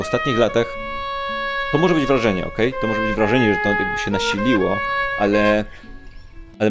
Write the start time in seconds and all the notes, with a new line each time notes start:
0.00 D#5
0.47 C#5
2.71 C5
3.17 G#4
4.11 A#4
4.36 C5
4.59 C#5
5.31 C5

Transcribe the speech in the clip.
ostatnich latach to może być wrażenie, ok? To może być wrażenie, że to jakby się nasiliło, ale ale